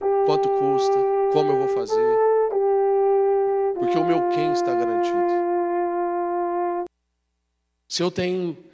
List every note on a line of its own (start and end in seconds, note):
0.01 1.88 G4
1.88 2.51 A4
2.51 3.75 G4
3.75 6.87 F4